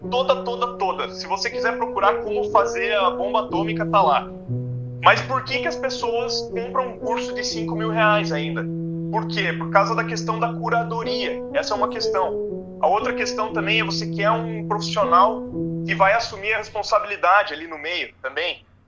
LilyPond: \new Staff \with { instrumentName = "tuba" } { \time 4/4 \tempo 4 = 120 fis2. b4 | ais8 gis8 ais4 b4 e4 | fis4 b,2 b4 | ais4 fis4 b4 e4~ |
e1~ | e2 b4 cis'8 b8 | a8 gis8 fis4 b4 e4~ | e2 b4 e4 | }